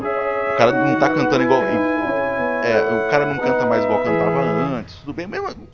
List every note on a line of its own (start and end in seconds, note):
0.00 0.67 C#4
0.00 0.68 G#4
0.00 1.01 C#5
0.00 0.68 E5
0.67 1.33 D#4
0.67 1.35 F#4
0.67 1.35 F#5
1.01 2.02 B4
1.33 1.67 E4
1.33 3.37 E4
1.33 2.70 G#5
1.69 2.02 D#4
2.04 2.37 C#4
2.04 3.35 C#5
2.37 2.69 B3
2.69 3.36 A3
2.69 3.71 F#5
3.35 4.05 D#4
3.35 4.70 B4
3.41 4.05 B3
3.71 4.72 E5
4.05 4.72 E3
4.05 4.73 G#4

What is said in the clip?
o o, cara não tá com cantando igual. solo, né? É, o cara não canta mais igual cantava antes, tudo bem. Mesma-